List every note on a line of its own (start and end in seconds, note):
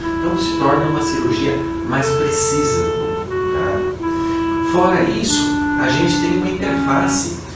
0.00 1.98 E4
1.98 3.27 A4
3.27 3.93 F#4
3.99 5.24 E4
5.24 6.56 D4
6.58 7.24 C#4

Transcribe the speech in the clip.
Então se torna uma cirurgia mais precisa robô. Tá? Fora isso, a gente tem uma interface